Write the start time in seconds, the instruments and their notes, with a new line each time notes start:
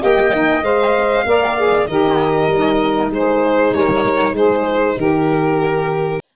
0.00 tuba A#3, saxophone G4 D#5, violin G5
0.31 saxophone D#4
0.62 tuba G#3, saxophone C5, violin F5
1.25 tuba A#3, saxophone A#4 D5
1.56 saxophone G#4
1.86 tuba D#3, saxophone G4 A#4, violin D#5
2.47 tuba G3, saxophone D#4
3.10 tuba G#3, saxophone G#4, violin C5
3.72 tuba G3, saxophone A#4, violin C#5
4.32 tuba G#3, saxophone G#4, violin C5
4.96 tuba D#3, saxophone G4, violin A#4